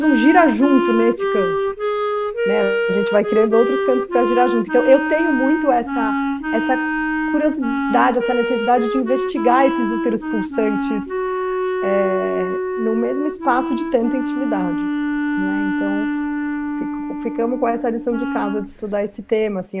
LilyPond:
\new Staff \with { instrumentName = "clarinet" } { \time 4/4 \tempo 4 = 103 dis'4 f'4 g'4 gis'4 | ais'4. gis'8 g'4 f'4 | dis'2 cis'4 dis'4~ | dis'4 cis'4 ais'4 gis'8 fis'8 |
e'4. dis'8 cis'4 fis'4~ | fis'2. e'4 | d'1~ | d'2. cis'4 | }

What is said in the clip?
não gira junto nesse campo. Né? A gente vai criando outros campos para girar junto. Então, eu tenho muito essa, essa curiosidade, essa necessidade de investigar esses úteros pulsantes é, no mesmo espaço de tanta intimidade, né? Então, fico, ficamos com essa lição de casa de estudar esse tema, assim,